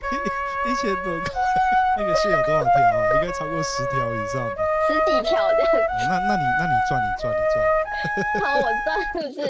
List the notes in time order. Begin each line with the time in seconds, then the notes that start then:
0.01 C#5
1.32 F#5
1.97 D#5
2.64 F5
2.91 D#5
3.26 C#5
4.56 D#5
5.23 E5
5.87 F#5
7.19 D#5
7.84 G#5